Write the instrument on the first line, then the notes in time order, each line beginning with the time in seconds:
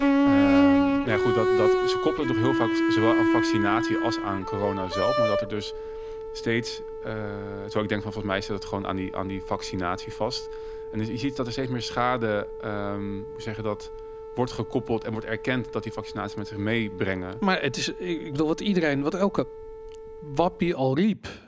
violin
0.00 C#4
1.09 F#4
2.22 E4
4.40 A4
4.91 D5
5.44 A4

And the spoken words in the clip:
Um, nou ja, goed, dat, dat, ze koppelen toch heel vaak zowel aan vaccinatie als aan corona zelf. Maar dat er dus steeds... Uh, terwijl ik denk van, volgens mij zit het gewoon aan die, aan die vaccinatie vast. En dus je ziet dat er steeds meer schade... Um, hoe zeg je dat wordt gekoppeld en wordt erkend dat die vaccinaties met zich meebrengen. Maar het is, ik bedoel, wat iedereen, wat elke Wappie al riep,